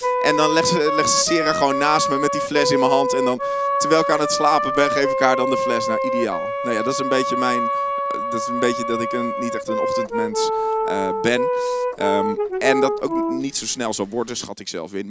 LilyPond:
\new Staff \with { instrumentName = "saxophone" } { \time 4/4 \tempo 4 = 143 b'2 cis''4 dis''4 | cis''2 b'2 | cis''2 d''2 | c''2. cis''4~ |
cis''1~ | cis''2. c''4 | ais'8 a'2~ a'8 b'4~ | b'8 a'4 gis'16 fis'16 gis'4 e'4 | }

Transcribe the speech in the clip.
En dan legt ze, legt ze Sarah gewoon naast me met die fles in mijn hand en dan, terwijl ik aan het slapen ben, geef ik haar dan de fles. Nou, ideaal. Nou ja, dat is een beetje mijn, dat is een beetje dat ik een, niet echt een ochtendmens ben. Um, en dat ook niet zo snel zal worden, schat ik zelf in.